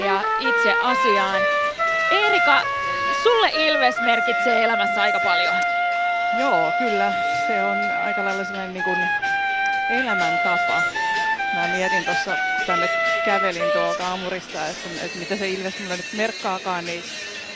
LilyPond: \new Staff \with { instrumentName = "trumpet" } { \time 4/4 \tempo 4 = 137 g'8 a'8 ais'4 c''4 d''4 | e''4 f''4 cis''2 | dis''4 f''2.~ | f''1~ |
f''1 | gis''4 g''2 f''4~ | f''4 a''4 g''4 a''8 g''8 | fis''4 e''2 d''4 | }